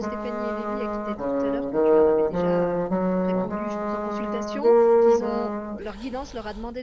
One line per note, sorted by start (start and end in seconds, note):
0.00 1.15 G#3
1.16 1.72 C#3
1.72 2.29 D#3
2.32 2.89 F3
2.89 3.47 F#3
3.49 4.61 G#3
4.61 5.19 A#3
5.19 5.76 G#3